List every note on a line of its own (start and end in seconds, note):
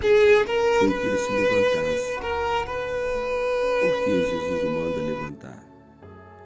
0.02 0.46 G#4
0.46 0.88 A#4
0.88 2.20 B4
2.21 2.66 A#4
2.66 5.29 B4